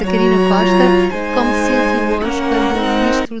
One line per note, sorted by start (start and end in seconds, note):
0.00 1.09 F#3
0.00 0.57 F#4
0.00 1.10 C#5
0.00 1.10 A#5
0.57 1.11 F4
1.10 2.21 G#3
1.10 2.22 D#4
1.10 2.19 C5
1.10 2.19 G#5
2.21 2.75 A#3
2.21 2.74 C#4
2.21 3.25 A#4
2.21 3.25 F#5
2.74 3.25 C4
2.74 3.25 D#4